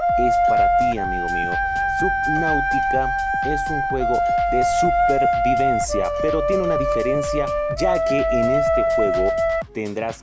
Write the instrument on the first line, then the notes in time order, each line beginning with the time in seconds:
flute
0.00 F5
0.95 G5
3.98 F5
5.87 D5
7.75 E5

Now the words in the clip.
es para ti, amigo mío. Subnautica es un juego de supervivencia, pero tiene una diferencia ya que en este juego tendrás